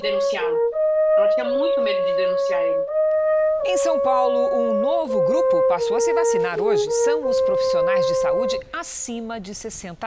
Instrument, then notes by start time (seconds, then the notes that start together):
horn
0.00 C#5
0.38 A#4
0.72 D#5
1.43 C#5
2.88 D#5
3.60 C#5
5.06 C5
5.77 A#4
6.52 G#4
6.87 A#4
7.21 C5